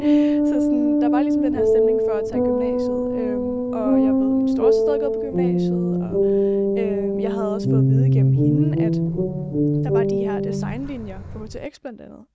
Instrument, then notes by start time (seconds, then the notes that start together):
tuba
0.00 D4
1.55 A3
2.33 B3
3.84 C4
4.58 A3
5.32 F3
6.12 G3
7.64 C3
8.35 D3
8.72 E3
9.16 F#3
9.51 D3
9.88 G3